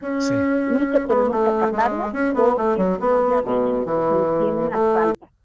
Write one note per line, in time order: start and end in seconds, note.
0.01 1.08 C#4
1.08 1.29 B3
1.31 1.71 A3
1.71 2.13 G#3
2.13 2.34 C#4
2.34 2.55 B3
2.57 2.77 A3
2.77 2.98 F#3
2.99 3.42 B3
3.44 3.85 B2
3.85 4.71 E3
4.71 5.14 A3